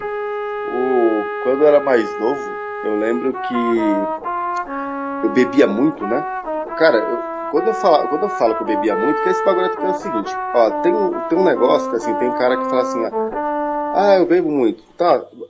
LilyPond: \new Staff \with { instrumentName = "trombone" } { \time 4/4 \tempo 4 = 135 gis'1~ | gis'2.~ gis'8 fis'8 | f'8 dis'4 f'4 cis'4.~ | cis'4. fis'4 dis'8 e'4~ |
e'4 fis'2 e'8 d'8 | a'2 d'8 e'8 fis'4 | d'4 e'8 d'8 c'4 d'4 | c'4. a8 d'2 | }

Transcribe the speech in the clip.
O, quando eu era mais novo, eu lembro que eu bebia muito, né? Cara, eu, quando, eu falo, quando eu falo que eu bebia muito, que esse bagulho é o seguinte, ó, tem, um, tem um negócio que assim, tem cara que fala assim, ah, eu bebo muito. Tá,